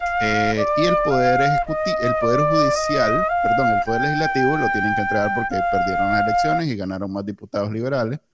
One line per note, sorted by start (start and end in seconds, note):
0.00 0.54 F5
0.56 1.10 D5
1.10 1.65 F5
1.66 2.21 D#5
2.21 2.74 D5
2.74 3.29 D#5
3.29 3.84 F5
3.86 5.50 G5
5.50 6.60 F5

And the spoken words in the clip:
Eh, y el poder ejecutivo, el poder judicial, perdón, el poder legislativo lo tienen que entregar porque perdieron las elecciones y ganaron más diputados liberales.